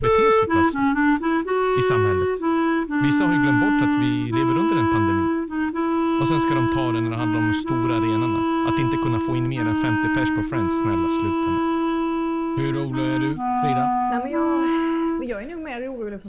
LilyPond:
\new Staff \with { instrumentName = "clarinet" } { \time 4/4 \tempo 4 = 126 a'4 e'8 cis'8 d'8 e'8 fis'4~ | fis'4 e'4 d'2~ | d'4 e'2~ e'8 dis'8 | e'2. dis'4 |
e'1 | dis'2 e'2~ | e'2. dis'4 | b2 e'2 | }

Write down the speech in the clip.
beter sig, Klasse, i samhället. Vissa har ju glömt bort att vi lever under en pandemi. Och sen ska de ta det när det handlar om de stora arenorna. Att inte kunna få in mer än 50 pers på Friends. Snälla, sluta nu. Hur orolig är du, Frida? Nej, men jag, jag är nog mer orolig för